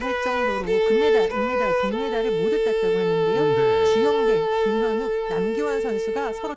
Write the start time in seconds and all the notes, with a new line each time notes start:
0.00 B4
0.66 A4
1.29 B4
1.91 A4